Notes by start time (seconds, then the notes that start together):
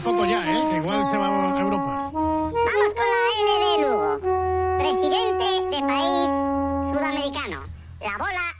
0.00 F4
0.41 D#4
0.85 C#4
2.11 D#4
2.51 A#4
2.70 G#4
2.94 A#4
3.34 G#4
4.18 F#4
5.74 C#4